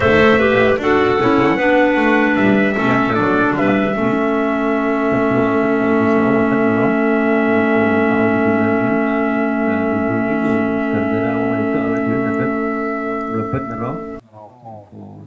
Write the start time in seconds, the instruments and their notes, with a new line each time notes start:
0.00 double bass A3, clarinet A4 C5, trumpet E5
0.38 clarinet G4 B4
0.78 double bass D4, clarinet F#4 A4, trumpet F#5
1.19 double bass C#4, clarinet E4
1.56 double bass B3, clarinet D4 B4
1.96 double bass A3
2.36 double bass G3, trumpet E5
2.74 double bass A3, clarinet C#4 A4
3.13 double bass F#3, clarinet D4, trumpet D5
3.56 double bass G3, clarinet B4, trumpet E5
3.93 double bass A3, clarinet C#4 A4